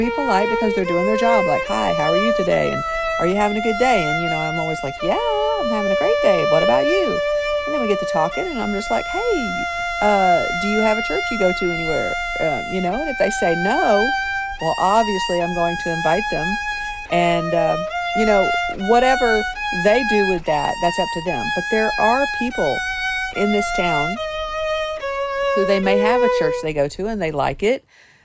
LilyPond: \new Staff \with { instrumentName = "violin" } { \time 4/4 \tempo 4 = 72 ais'4 c''4 d''4 e''4 | f''2 d''2~ | d''2 f''2~ | f''2.~ f''8 g''8~ |
g''4. ais''4 gis''4.~ | gis''8 dis''4 f''4 fis''4 gis''8~ | gis''8 ais''4 gis''4. fis''4 | f''4 dis''4 cis''4 b'4 | }